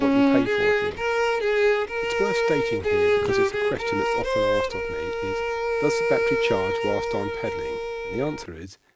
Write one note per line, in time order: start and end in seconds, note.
0.00 0.45 C#4
0.45 0.92 G#4
0.96 1.40 A#4
1.40 1.87 G#4
1.87 2.81 A#4
2.83 3.28 G#4
3.28 3.51 G4
3.52 3.75 G#4
3.78 4.23 A#4
4.23 4.69 C5
4.69 8.44 A#4